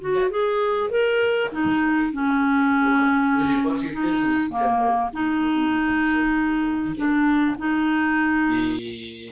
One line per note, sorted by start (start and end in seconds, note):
0.00 0.30 F#4
0.30 0.90 G#4
0.90 1.50 A#4
1.51 2.12 D#4
2.12 3.92 C#4
3.92 4.49 D#4
4.49 5.10 A#3
5.13 6.95 D#4
6.96 7.56 D4
7.58 8.79 D#4